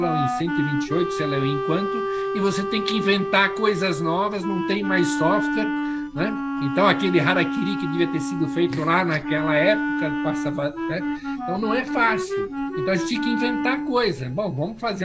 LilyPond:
\new Staff \with { instrumentName = "clarinet" } { \time 4/4 \tempo 4 = 137 b4 d'4 g'2~ | g'1~ | g'2 e'4 d'4~ | d'2 cis'2~ |
cis'1~ | cis'4 d'2.~ | d'8 e'8 d'8 cis'8 b8 cis'8 d'8 fis'8 | g'8 cis'8 fis'8 e'8 d'2 | }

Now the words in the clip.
lá, em 128, sei lá em quanto, e você tem que inventar coisas novas, não tem mais software. Né? Então, aquele harakiri que devia ter sido feito lá naquela época, passava. Né? Então, não é fácil. Então, a gente tinha que inventar coisa. Bom, vamos fazer